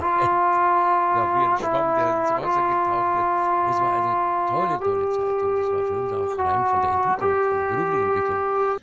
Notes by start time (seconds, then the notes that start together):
0.00 F4
1.62 E4
2.42 F4
4.80 G4
6.38 F#4
7.20 G4